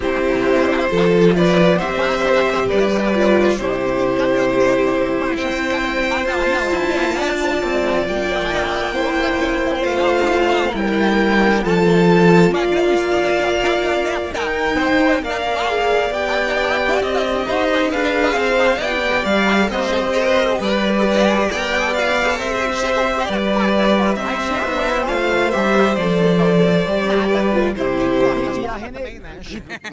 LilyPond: <<
  \new Staff \with { instrumentName = "violin" } { \time 4/4 \tempo 4 = 67 c''4. d''8 e''4 d''4 | c''2 g''4 a''4~ | a''4 g''2 f''4 | g''4 a''4 f''2 |
g''4 f''4 g''4 dis''4 | f''4 g''8 f''8 dis''4 d''4 | g''8 f''8 e''4 d''4 e''4 | f''8 e''8 d''2 c''4 | }
  \new Staff \with { instrumentName = "violin" } { \time 4/4 g'4 a'8 b'8 c''4 b'4 | g'2 c''2 | d''2 c''2 | ais'4 a'4 d''2 |
ais'8 c''8 d''2~ d''8 c''8 | b'8 c''8 d''4 c''4 b'4 | d''4 c''4 b'4 c''4~ | c''2~ c''8 b'8 g'4 | }
  \new Staff \with { instrumentName = "viola" } { \time 4/4 e'4 f'4 g'4. f'8 | e'2. f'4~ | f'2 e'4 f'4 | e'4 f'2. |
dis'4 ais'8 gis'8 g'2 | gis'4 g'2.~ | g'1 | f'8 g'8 a'4 g'8. f'16 e'4 | }
  \new Staff \with { instrumentName = "cello" } { \time 4/4 c'4 f4 c'4 g4 | c2 c'4 f'8 e'8 | d'8 c'8 ais2 a4 | g4 f4 ais2 |
dis'4 ais4 b4 c'8 dis'8 | d'8 c'8 b8 g8 c'4 g4 | b4 c'4 g4 c'8 b8 | a8 g8 f4 g4 c4 | }
>>